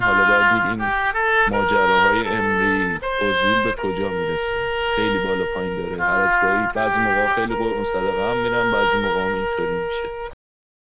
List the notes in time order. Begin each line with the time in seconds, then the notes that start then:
0.00 F4
0.79 G4
1.13 A4
1.51 A#4
2.24 A4
3.01 C5
3.77 A#4
5.98 F4
6.75 G4
7.48 A#4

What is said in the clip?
حالا باید دید این ماجراهای امری اوزیل به کجا می‌رسه؟ خیلی بالا پایین داره. هر از گاهی بعضی موقع خیلی قربون صدقه هم میرم بعضی موقع هم اینطوری میشه.